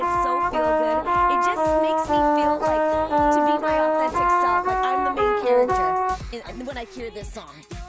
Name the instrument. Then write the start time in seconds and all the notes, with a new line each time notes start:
trombone
0.00 F4
0.53 D#4
1.05 F4
1.56 D#4
2.07 D4
2.61 D#4
3.09 D4
3.61 D#4
4.14 F4
4.64 F#4
5.17 G#4
5.42 B3
5.67 F#4